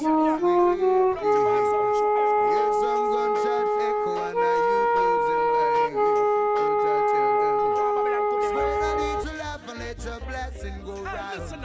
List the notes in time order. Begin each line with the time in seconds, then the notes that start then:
0.00 D#4
0.38 F4
0.75 F#4
1.19 G#4
4.32 A#4
5.90 G#4